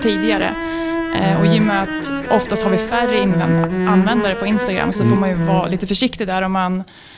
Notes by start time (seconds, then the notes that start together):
0.00 D#4
0.42 E4
1.21 E3
1.63 E4
1.84 D#4
2.03 C#4
2.25 B3
2.47 A3
2.88 B3
3.28 E3
3.69 F#3
4.08 G#3
4.29 A#3
4.52 B3
4.72 A#3
4.93 G#3
5.35 E3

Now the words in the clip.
tidigare. Eh, och i och med att oftast har vi färre användare på Instagram så får man ju vara lite försiktig där om man